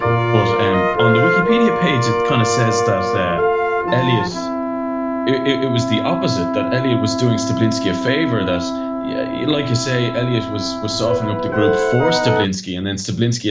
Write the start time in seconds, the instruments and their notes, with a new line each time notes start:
0.00 tuba A#2, trombone F4, horn A#4, trumpet D5
0.48 tuba A#3
0.71 trumpet D#5
0.95 tuba A3, horn C5, trumpet F5
1.42 tuba A#3, horn A#4, trumpet D5
3.35 tuba A3, horn C5, trumpet F5
3.85 tuba F3, trumpet A5
4.29 tuba C4, trombone E4, trumpet G5
11.03 tuba B3, horn B4
11.50 horn C5, trumpet F#5
11.57 tuba A3
11.98 tuba B3, trombone D#4, horn B4
12.24 horn A4